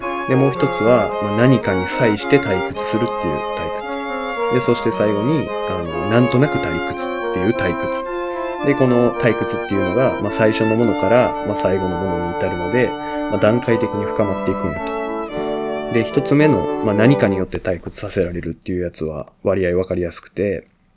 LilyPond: <<
  \new Staff \with { instrumentName = "violin" } { \time 4/4 \tempo 4 = 110 gis''4 f''4 dis''4 fis''4 | f''4 dis''2 f''4~ | f''4 dis''4.~ dis''16 cis''4 f''16~ | f''8. g''2 a''4~ a''16~ |
a''8. g''2 a''4 f''16~ | f''8. fis''2.~ fis''16~ | fis''2 e''2 | d''2 a'4 b'4 | }
  \new Staff \with { instrumentName = "saxophone" } { \time 4/4 cis''2 c''4 ais'4 | gis'8 ais'8 c''2 cis''4~ | cis''2 c''8. gis'4~ gis'16~ | gis'8. cis''4 c''2 d''16~ |
d''4.~ d''16 c''8 ais'8 a'4~ a'16~ | a'1~ | a'4 b'2 a'8 e'8 | fis'4. g'8 a'8 fis'8 g'4 | }
  \new Staff \with { instrumentName = "saxophone" } { \time 4/4 f'8 fis'8 gis'2 cis'8 dis'8 | f'8 g'8 gis'2. | ais'2 gis'8. f'4~ f'16~ | f'4.~ f'16 e'4 f'4~ f'16~ |
f'4.~ f'16 e'2 d'16~ | d'1~ | d'2. cis'4 | a2 d'2 | }
  \new Staff \with { instrumentName = "bassoon" } { \time 4/4 cis8 dis8 f8 fis8 gis4 ais8 c'8 | cis'4 gis2 cis'8 c'8 | ais8 gis8 fis4 gis8. cis4 cis'16~ | cis'8. c'8 ais8 c'4 f'8 e'8 d'16~ |
d'16 c'8 ais4 c'4 cis'4 d'16~ | d'4.~ d'16 d2~ d16 | d'8 cis'8 b8 a8 g4 a4 | d4. e8 fis8 d8 g4 | }
>>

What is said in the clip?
で、もう1つは、まあ、何かに際して退屈するっていう退屈。で、そして最後に、あの、なんとなく退屈っていう退屈。で、この退屈っていうのが、まあ、最初のものから、まあ、最後のものに至るまで、まあ、段階的に深まっていくんやと。で、一つ目の、まあ、何かによって退屈させられるっていうやつは割合分かりやすくて、